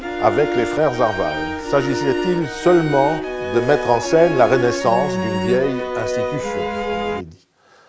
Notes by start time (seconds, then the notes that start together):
0.00 D4 F4 A#4 F5
0.79 D#4 G5
1.61 D4 F4 A#5
2.41 D#4 F#5
2.83 F#4
3.22 B3 D#5 G#5
4.01 C#4 F4 C#5
4.79 F#3 F#4 A#5
5.58 B3 B4 D#5
6.38 G#3 G#4 F5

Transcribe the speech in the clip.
avec les frères Arval S'agissait-il seulement de mettre en scène la renaissance d'une vieille institution, comme je l'ai dit?